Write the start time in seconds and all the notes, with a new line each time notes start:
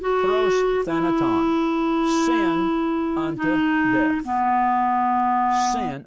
0.00 F#4
0.86 E4
3.36 D#4
4.24 B3